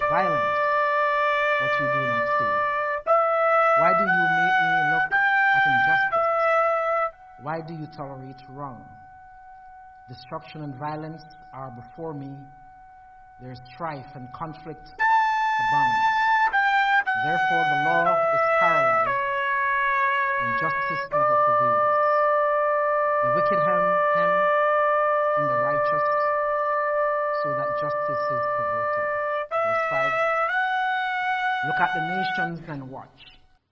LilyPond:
\new Staff \with { instrumentName = "trumpet" } { \time 4/4 \tempo 4 = 59 d''2. e''4 | fis''4 g''4 e''4 fis''4~ | fis''1~ | fis''2~ fis''8. a''4~ a''16~ |
a''16 g''8 fis''4 e''4 cis''4~ cis''16~ | cis''8. d''2.~ d''16~ | d''1~ | d''4 e''4 fis''2 | }